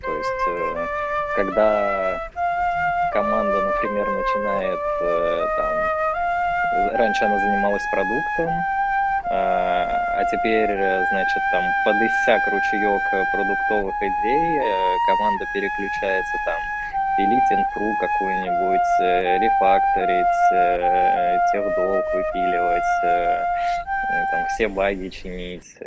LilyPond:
\new Staff \with { instrumentName = "flute" } { \time 4/4 \tempo 4 = 78 c''4 d''4 e''4 f''4 | d''4 c''4 d''4 dis''4 | f''4 g''4 gis''4 g''4 | f''2 g''2~ |
g''2 gis''4 ais''4 | gis''2 g''4 gis''4 | f''4 g''4 f''4 g''8 f''8 | dis''4 f''2 g''4 | }